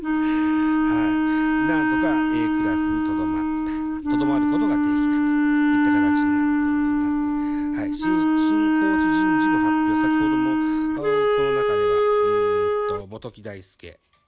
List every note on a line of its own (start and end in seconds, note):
0.00 4.00 D#4
4.02 7.98 D4
7.98 10.98 D#4
11.00 13.00 G#4